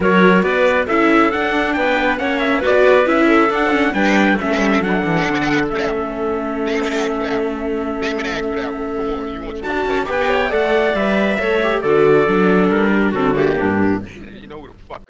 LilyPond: <<
  \new Staff \with { instrumentName = "trumpet" } { \time 4/4 \tempo 4 = 137 cis''4 d''4 e''4 fis''4 | g''4 fis''8 e''8 d''4 e''4 | fis''4 g''4 e''4 fis''4~ | fis''4 e''2.~ |
e''1~ | e''2 a''4 g''4 | fis''4 e''2 d''4~ | d''4 ais'4 a'8 g'4. | }
  \new Staff \with { instrumentName = "clarinet" } { \time 4/4 ais'4 b'4 a'2 | b'4 cis''4 b'4. a'8~ | a'4 b'4 a'2~ | a'1~ |
a'1~ | a'2. b'8 cis''8 | d''2 cis''4 a'4~ | a'4. g'8 fis'4 d'4 | }
  \new Staff \with { instrumentName = "viola" } { \time 4/4 fis'2 e'4 d'4~ | d'4 cis'4 fis'4 e'4 | d'8 cis'8 d'4 cis'4 d'4~ | d'4 cis'2.~ |
cis'1~ | cis'2 fis'4 g'4 | a'4 b'4 a'8 g'8 fis'4 | d'2 c'8 ais4. | }
  \new Staff \with { instrumentName = "cello" } { \time 4/4 fis4 b4 cis'4 d'4 | b4 ais4 b4 cis'4 | d'4 g4 a8 g8 fis8 e8 | d4 a2.~ |
a1~ | a2 d'8 cis'8 b4 | a4 g4 a4 d4 | fis4 g4 d4 g,4 | }
>>